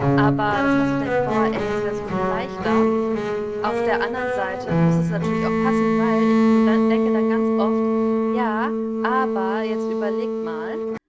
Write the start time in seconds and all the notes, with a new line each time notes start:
0.00 C#3
0.53 C#4
1.05 B3
1.29 A3
1.57 G#3
2.10 F#3
2.63 A3
3.14 G#3
3.64 A#3
4.16 B3
4.69 E3
5.22 A3